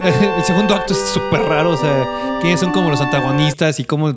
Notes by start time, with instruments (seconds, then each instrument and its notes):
0.00 tuba A3, trombone F#4, clarinet C5, oboe A5
0.86 tuba G3, trombone G4, clarinet B4, oboe A#5
1.33 tuba A3, clarinet C5
1.76 tuba B3, clarinet D5
2.21 tuba C4
2.64 tuba D4, trombone F#4, oboe A5
3.10 clarinet C5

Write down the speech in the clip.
el segundo acto es súper raro, o sea, quiénes son como los antagonistas y cómo